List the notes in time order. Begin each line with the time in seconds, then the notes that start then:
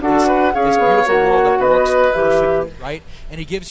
0.00 D4 F#4 A4 F#5
0.26 B4
0.52 C#4 G#4 C#5 F5
0.78 B3
1.05 A#3 F#4 F#5
1.57 B3 B4 D#5
2.12 E3 G4 E5